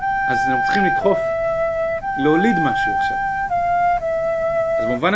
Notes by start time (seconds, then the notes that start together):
0.00 G5
1.00 E5
2.00 G5
3.49 F5
4.00 E5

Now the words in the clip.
אז אנחנו צריכים לדחוף, להוליד משהו עכשיו. אז במובן